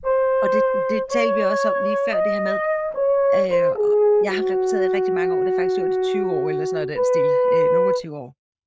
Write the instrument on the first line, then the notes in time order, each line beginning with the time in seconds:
horn
0.03 C5
1.08 C#5
2.12 D#5
2.94 C#5
3.49 C5
3.75 G#4
4.28 F#4
6.94 B4